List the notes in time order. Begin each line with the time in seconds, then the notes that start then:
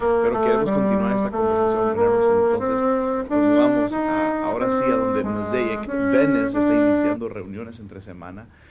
0.00 A#3
0.32 A3
0.65 G3
1.31 A3
1.95 A#3
2.58 C4
3.29 D4
3.90 D#4
4.58 C4
5.23 G#3
5.86 C#4
6.52 D4